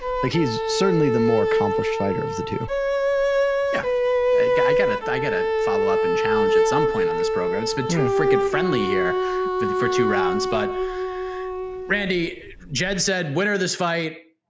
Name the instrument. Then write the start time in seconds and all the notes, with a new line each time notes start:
violin
0.00 B4
0.32 A4
2.67 C#5
3.83 B4
5.00 A4
7.95 G4
8.51 F#4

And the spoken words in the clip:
like he's certainly the more accomplished fighter of the two. I, gotta, I gotta follow up and challenge at some point on this program. It's been too hmm. freaking friendly here for, the- for two rounds. But Randy, Jed said, winner of this fight